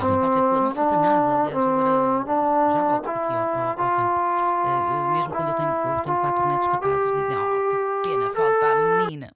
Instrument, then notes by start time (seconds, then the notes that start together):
trombone
0.00 C4
0.75 D4
1.52 C4
2.26 D4
3.06 E4
3.77 F4
5.33 E4
6.07 F4
6.81 G4
8.34 A4